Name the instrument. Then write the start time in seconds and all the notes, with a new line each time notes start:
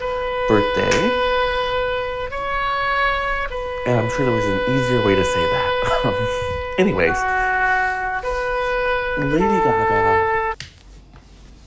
oboe
0.00 B4
2.30 C#5
3.50 B4
7.04 F#4
8.22 B4
9.39 A4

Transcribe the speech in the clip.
birthday, and I'm sure there was an easier way to say that. Anyways, Lady Gaga